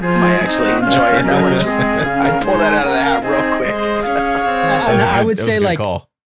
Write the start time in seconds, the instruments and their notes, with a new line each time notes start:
0.00 cello F3, clarinet F4, oboe G#4, flute C5
0.43 cello C4, clarinet D#4, flute D#5
0.63 oboe F#4
0.80 clarinet C#4, cello C#4, oboe F4, flute F5
1.23 cello F#3, oboe A#4, flute D#5
1.60 cello G#3, clarinet C4, oboe G#4
2.02 cello C#3, clarinet C#4, flute F5
2.22 oboe A#4
2.41 cello G#3, clarinet D#4, oboe C5, flute G#5
2.82 cello A#3, clarinet C#4, oboe A#4, flute F#5
3.04 flute F5
3.21 cello C4, clarinet D#4, oboe G#4, flute D#5
3.63 cello G#3, clarinet G#4, oboe C5
4.02 cello C#4, oboe C#5, flute F5
4.44 cello C4
4.84 cello A#3, clarinet A#4, flute G5